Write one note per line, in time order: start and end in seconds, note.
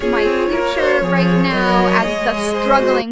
0.00 0.23 C#4
0.00 0.75 F4
0.00 0.49 G#4
0.00 1.49 C#5
0.23 0.48 C4
0.51 1.01 A#3
0.51 0.76 A#4
0.75 1.00 F#4
0.75 1.02 C5
1.01 1.51 F3
1.01 1.51 G#4
1.01 2.52 C#5
1.49 2.03 F#3
1.49 2.01 A#4
1.49 3.01 D#5
2.02 3.02 G#3
2.02 2.78 G#4
2.52 3.02 C5
2.78 3.02 F#4